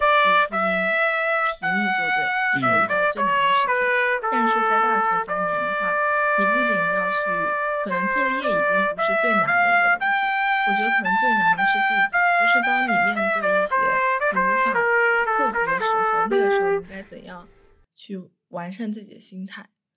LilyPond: \new Staff \with { instrumentName = "trumpet" } { \time 4/4 \tempo 4 = 114 d''4 e''2 fis''4~ | fis''4 e''8 d''8 cis''4 b'4 | a'2 d''2~ | d''2. c''4 |
d''4 e''4 f''4 g''4~ | g''4 a''4 g''4 f''4 | g''8 f''8 e''8 d''8 c''4 d''16 c''8. | ais'4 a'8 ais'16 c''16 a'4 g'4 | }